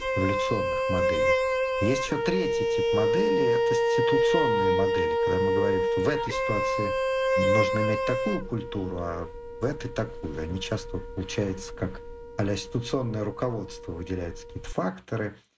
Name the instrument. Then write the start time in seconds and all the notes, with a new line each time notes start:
violin
0.00 C5
2.08 A#4
6.30 C5
8.40 A#4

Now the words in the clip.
эволюционных моделей. Есть еще третий тип моделей, это ситуационные модели, когда мы говорим, что в этой ситуации нужно иметь такую культуру, а в этой такую. Они часто получается как а ситуационное руководство, выделяются какие-то факторы.